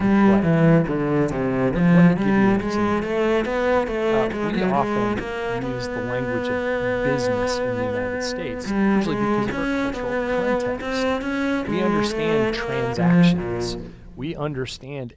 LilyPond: \new Staff \with { instrumentName = "cello" } { \time 4/4 \tempo 4 = 139 g4 e4 d4 c4 | f4 g4 gis4 a4 | b4 a4 gis8 fis8 gis4 | ais4 b2.~ |
b1 | g4 gis4 cis'4 b4~ | b4 c'4 cis'4 gis4 | a4 ais4 f4 ais,4 | }